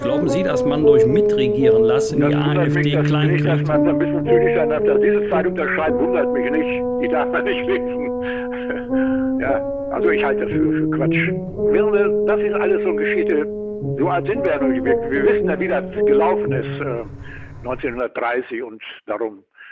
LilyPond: \new Staff \with { instrumentName = "tuba" } { \time 4/4 \tempo 4 = 113 d'8 cis'8 b8 a8 gis4 a4 | d2. d'4 | ais4 gis4 fis4 b4~ | b1~ |
b8. c'4 cis'4 gis4 dis16~ | dis8. e8 fis8 gis2~ gis16~ | gis2 cis4 cis'8 c'8 | ais8 gis8 fis4 gis4 cis4 | }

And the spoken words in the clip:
Glauben Sie, dass man durch Mitregieren lassen das die AfD mich, klein kriegt? Dass man ein bisschen zynisch sein darf, dass diese Zeitung das schreibt, wundert mich nicht. Die darf man nicht lesen. ja, also ich halte das für, für Quatsch. Wissen Sie, das ist alles so eine Geschichte, so alt sind wir noch. Wir, wir wissen ja, wie das gelaufen ist äh, 1930 und darum.